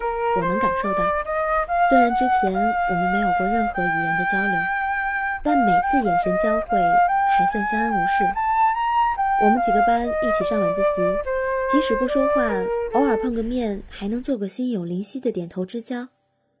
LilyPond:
\new Staff \with { instrumentName = "flute" } { \time 4/4 \tempo 4 = 144 ais'4 c''4 d''4 dis''4 | f''4 fis''4 f''2~ | f''4 g''2.~ | g''4 f''4 g''8 f''8 dis''4 |
f''4 g''4 gis''4 g''4 | a''4 ais''4 g''4 f''4 | dis''4 d''2 c''4~ | c''4 d''4 ais'4 a'4 | }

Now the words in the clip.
我能感受到。虽然之前我们没有过任何语言的交流，但每次眼神交汇还算相安无事。我们几个班一起上晚自习，即使不说话，偶尔碰个面，还能做个心有灵犀的点头之交。